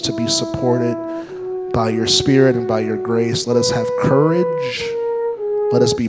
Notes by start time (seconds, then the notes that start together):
0.00 E4
1.27 F#4
3.47 B4
4.77 A#4
5.37 G#4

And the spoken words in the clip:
to be supported by your Spirit and by your grace. Let us have courage. Let us be